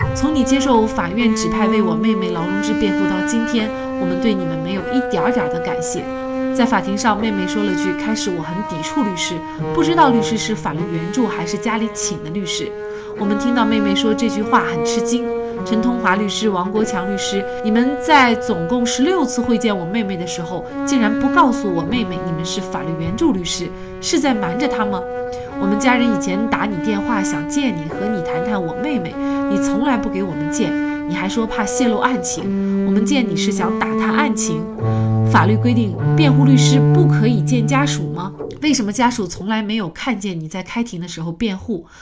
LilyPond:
\new Staff \with { instrumentName = "double bass" } { \time 4/4 \tempo 4 = 50 c'4 a4 d'4 c'4 | b4 c'4 d'4 dis'4 | dis4 gis2 cis'4 | ais4 fis4 b2~ |
b4~ b16 cis'4 fis4.~ fis16~ | fis16 b4 cis'4 d'4 b8.~ | b16 cis'4 d'4 b8. g4 | a4 a,4 d2 | }